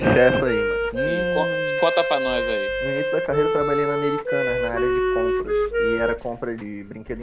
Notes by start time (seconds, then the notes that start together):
0.00 C5
0.45 A#4
0.94 C5
3.30 A4
4.25 B4
4.73 F#4
5.45 G#4
5.70 A#4